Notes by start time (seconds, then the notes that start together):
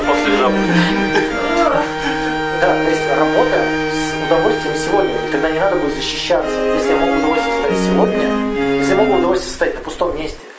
0.00 A#3 D4 A#4 F5
0.24 G#3
0.42 G3 D#4 G5
0.66 F3
0.87 G3
1.09 D#3
1.29 A#3 F5
1.40 D4
1.70 D#3 D#4 G5
6.42 C4 G#4 D#5
6.82 C#4 F5
7.23 A#3 A#4
7.68 F#3 D#5
8.08 G#3 C4 G#4
8.55 C#3 C#4 F5
8.95 C4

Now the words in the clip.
После жопы. Да, то есть работаем с удовольствием сегодня, и тогда не надо будет защищаться. Если я могу удовольствие создать сегодня, если я могу удовольствие создать на пустом месте,